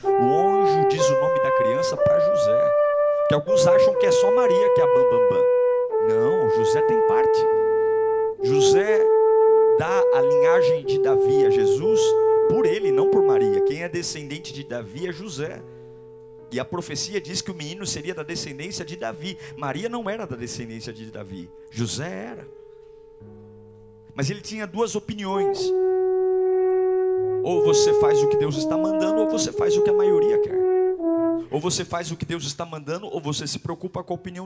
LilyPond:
\new Staff \with { instrumentName = "horn" } { \time 4/4 \tempo 4 = 61 g'4 c''4 d''4. c''8 | b'2 a'2~ | a'8 g'8 a'4 b'4 g'4 | a'4 g'4 a'2~ |
a'1~ | a'1~ | a'4.~ a'16 g'16 fis'2 | gis'4 dis'4 gis'4 fis'8 e'8 | }